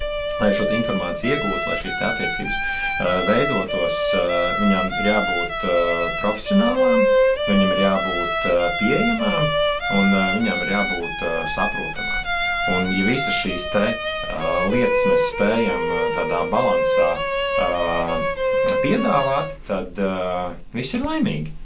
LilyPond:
\new Staff \with { instrumentName = "violin" } { \time 4/4 \tempo 4 = 98 d''2 e''4 fis''4 | g''4 e''4 d''4 e''4 | f''4 e''4. d''8 c''4 | d''4 e''4 f''4 d''4 |
f''4 fis''4 gis''4. fis''8 | f''4 fis''8 f''8 dis''4. cis''8 | b'4 ais'2 c''4 | cis''4 dis''8 cis''8 c''4 cis''4 | }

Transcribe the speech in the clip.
lai šo informāciju iegūtu, lai šīs attiecības uh, veidotos, uh, viņām ir jābūt uh, profesionālām, viņam ir jābūt uh, pieejamām un uh, viņām ir jābūt uh, saprotamām. Un, ja visas šīs te, uh, lietas mēs spējam uh, tādā balansā uh, piedāvāt, tad uh, viss ir laimīgi.